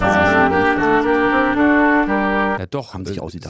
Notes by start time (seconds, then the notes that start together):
0.00 G3 A#3 D4 G4
0.25 A3 C4
0.49 A#3 D4 G4
0.76 A3 F#4 A4
1.02 A#3 G4 A#4
1.31 C4
1.54 D4 F#4 A4
2.06 G3 G4 A#4